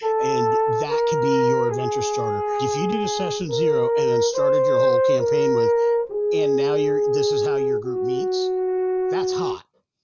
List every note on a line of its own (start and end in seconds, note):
0.01 0.88 A4
0.88 1.70 A#4
1.70 3.43 G#4
3.49 4.33 A#4
4.33 5.19 C5
5.19 6.06 A#4
6.09 7.83 G#4
7.83 9.57 F#4